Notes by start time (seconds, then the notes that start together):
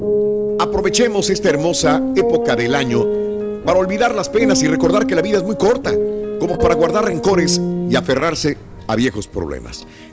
0.00 G#3
1.45 C#4
1.83 C4
2.18 A#3
2.88 G#3
3.64 C#4
4.38 C4
5.10 C#4
5.84 G#3
6.56 A#3
7.30 F3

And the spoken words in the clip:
Aprovechemos esta hermosa época del año para olvidar las penas y recordar que la vida es muy corta, como para guardar rencores y aferrarse a viejos problemas.